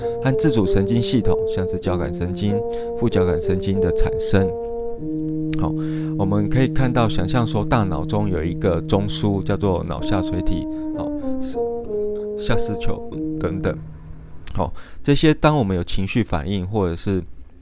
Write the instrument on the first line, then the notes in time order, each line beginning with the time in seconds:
tuba
0.00 A#3
0.29 A3
0.63 G3
1.20 A3
1.84 F3
2.48 A#3
3.11 A3
3.42 G3
3.73 A3
4.37 A#3
4.97 D#3
9.99 D#4
10.94 D4
11.21 C4
11.53 A#3
11.86 G#3
12.49 A#3
13.11 D#3